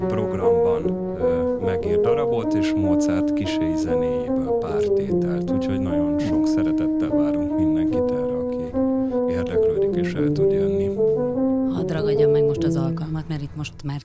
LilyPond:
\new Staff \with { instrumentName = "tuba" } { \time 4/4 \tempo 4 = 148 fis4 ais4 fis4 b4 | ais8 gis8 ais4 dis'4 d'4~ | d'8 dis'4 b4 c'8 ais8 gis8 | g8 f4 c'4 d'4 dis'8~ |
dis'4. d'4 dis'4 b8~ | b4. c'4 b4 a8 | g8 f8 d8 g4. a8 b8 | c'4 fis8 gis8 a4 e4 | }